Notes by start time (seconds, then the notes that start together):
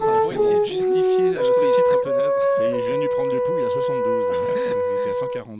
0.00 A4
0.34 G#4
0.69 F#4
1.36 B4
2.04 C#5
2.71 B4